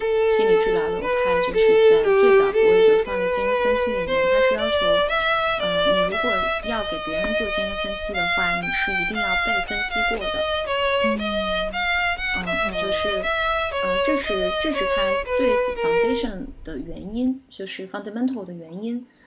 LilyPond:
\new Staff \with { instrumentName = "violin" } { \time 4/4 \tempo 4 = 118 a'2 b'4 a'4 | g'4 a'4 b'2 | c''4 d''4 e''4 d''4 | e''4 dis''2. |
f''4 g''4 f''4 fis''8 f''8 | dis''4 cis''4 dis''4 f''4 | fis''8 e''8 dis''4 e''4 cis''4 | dis''4 cis''4 b'4 ais'4 | }